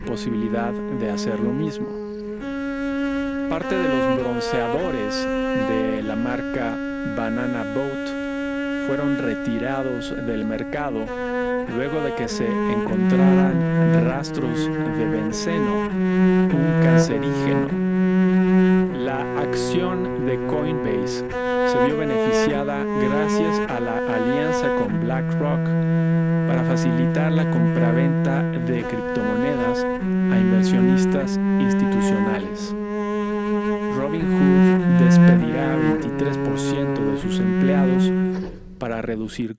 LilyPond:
\new Staff \with { instrumentName = "cello" } { \time 4/4 \tempo 4 = 50 gis2 cis'4 c'8 ais8 | c'4 cis'2.~ | cis'4~ cis'16 b8 ais8 gis8 fis8 e8 dis16~ | dis8. gis8 fis8 e8 cis8 fis4 b,16~ |
b,4.~ b,16 b8 a8 gis4 b16~ | b8. e2.~ e16 | b4 fis4 g4 gis4~ | gis8 fis8 f8 dis8 cis4 fis4 | }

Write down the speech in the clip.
posibilidad de hacer lo mismo. Parte de los bronceadores de la marca Banana Boat fueron retirados del mercado luego de que se encontraran rastros de benceno, un cancerígeno. La acción de Coinbase se vio beneficiada gracias a la alianza con BlackRock, para facilitar la compraventa de criptomonedas a inversionistas institucionales. Robinhood despedirá 23% de sus empleados para reducir